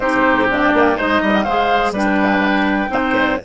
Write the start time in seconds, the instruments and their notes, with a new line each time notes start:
0.00 bassoon C4, clarinet D#4, oboe G4, flute C5
0.49 clarinet D4, flute D5
0.73 bassoon A#3
0.95 bassoon G#3, clarinet D#4, oboe C5, flute D#5
1.21 bassoon G3, oboe D#5
1.42 bassoon G#3, clarinet G#4, oboe C5, flute F5
1.91 bassoon G3, clarinet D4, oboe B4, flute G5
2.89 bassoon C4, clarinet D#4, oboe C5